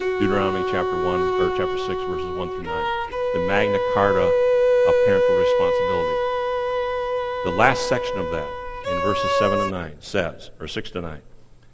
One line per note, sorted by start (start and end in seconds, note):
0.00 2.63 F#4
2.65 3.09 A#4
3.11 8.84 B4
8.84 9.71 C#5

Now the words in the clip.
Deuteronomy chapter 1, or chapter 6, verses 1 through 9. The Magna Carta of parental responsibility. The last section of that, in verses 7 and 9, says, or 6 to 9,